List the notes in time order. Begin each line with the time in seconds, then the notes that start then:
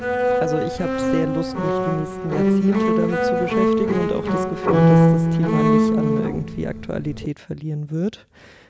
0.00 B3
0.78 C4
1.55 F#3
2.35 G3
2.75 A3
3.10 B3
3.50 A3
3.91 G#3
4.27 F#3
4.72 E3
5.46 A3